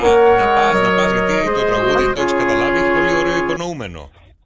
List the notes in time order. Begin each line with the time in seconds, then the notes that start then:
0.00 A#3 A#4 C#5 F#5
0.38 G#3
0.72 F#3 D#5
1.43 G#3 G#4 C5
1.77 F#4
2.14 C#3 F4 G#4 C#5